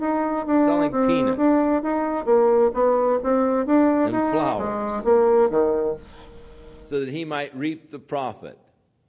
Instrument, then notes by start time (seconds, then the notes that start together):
bassoon
0.00 D#4
0.46 D4
0.91 C4
1.36 D4
1.82 D#4
2.25 A#3
2.73 B3
3.23 C4
3.66 D4
4.10 D#4
4.57 G#3
5.04 A#3
5.50 D#3